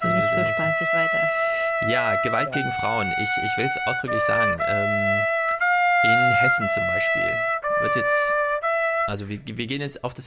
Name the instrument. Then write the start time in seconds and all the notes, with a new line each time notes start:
trumpet
0.00 E5
2.51 F#5
4.06 D5
4.58 E5
5.59 F5
6.60 E5
7.62 D5
8.62 E5